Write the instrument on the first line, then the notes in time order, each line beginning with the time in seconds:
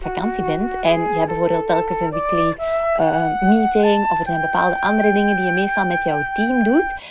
flute
0.01 F#4
0.84 G#4
1.27 A4
2.11 D5
2.58 E5
2.99 F#5
3.82 A5
4.25 G5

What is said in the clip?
vakantie bent en je hebt bijvoorbeeld telkens een weekly uh, meeting of er zijn bepaalde andere dingen die je meestal met jouw team doet.